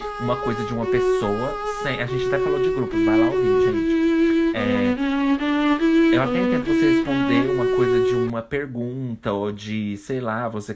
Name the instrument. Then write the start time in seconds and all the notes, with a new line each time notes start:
viola
0.00 G#4
0.83 F#4
1.22 G#4
2.07 F#4
2.92 E4
3.31 F#4
3.73 E4
4.55 B3
4.96 C#4
5.39 D4
5.79 E4
6.21 B3
6.66 E4
7.05 C#4
7.44 F#4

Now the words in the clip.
uma coisa de uma pessoa sem. A gente até falou de grupos, vai lá ouvir, gente. É, eu até entendo você responder uma coisa de uma pergunta, ou de, sei lá, você